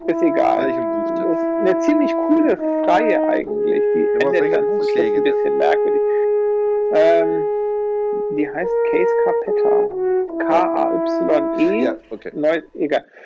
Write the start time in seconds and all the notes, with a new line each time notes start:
0.00 E4
2.57 D#4
3.46 G#4
8.61 A#4
9.46 G#4
9.90 F#4
10.27 E4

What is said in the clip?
Ist egal. welchem Buch? Ist eine ziemlich coole Freie eigentlich. Die Ja, endet dann ein bisschen merkwürdig. Ähm, die heißt Case Carpetta. K-A-Y-E. Ja, okay. Neu, egal.